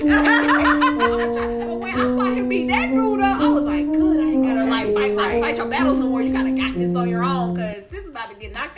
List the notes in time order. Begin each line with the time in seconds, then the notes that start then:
0.00 D4
0.96 A#3
1.94 B3
2.89 C4
3.38 D4
3.86 D#4
4.32 C4
4.83 G#3
5.30 A#3
5.77 C4
6.74 F3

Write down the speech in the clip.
I'm gonna try. But when I saw him beat that dude up, I was like, good, I ain't gotta Okay, like fight right. fight your battles no more. You kind of got this on your own because this is about to get knocked